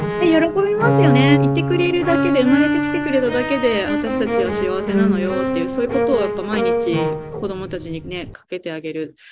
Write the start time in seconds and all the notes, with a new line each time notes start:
0.00 G#3
0.81 C#3
2.05 C#4
2.44 D4
3.28 D#4
3.85 D4
4.05 C4
4.26 A#3
4.47 G#3
4.87 G3
5.28 C4
5.91 A#3
6.12 G#3
6.55 A#3
6.93 D#3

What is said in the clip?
ね喜びますよね。いてくれるだけで、生まれてきてくれただけで、私たちは幸せなのよっていう、そういうことをやっぱ毎日子供たちにね、かけてあげる。